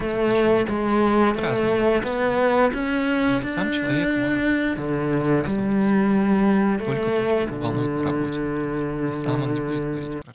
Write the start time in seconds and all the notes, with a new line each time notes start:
0.00 A3
0.68 G#3
1.35 A3
2.03 B3
2.73 C#4
3.42 D4
4.76 D3
5.46 G3
6.79 A3
7.49 D3